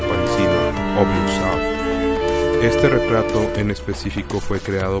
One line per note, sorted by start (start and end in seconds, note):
0.00 0.38 A#3
0.00 1.79 D4
0.00 0.73 F4
0.00 0.72 D5
0.38 0.73 A3
0.73 1.46 G3
0.73 1.46 A#4
0.73 2.18 E5
1.46 2.17 A3
1.46 3.63 A4
1.79 2.16 C#4
2.17 3.62 D3
2.17 3.65 F4
2.17 3.65 D5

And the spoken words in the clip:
parisino Obvious Art. Este retrato en específico fue creado